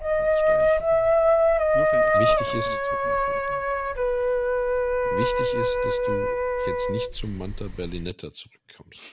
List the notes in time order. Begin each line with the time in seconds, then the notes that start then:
0.00 D#5
0.80 E5
1.59 D#5
2.37 C#5
3.95 B4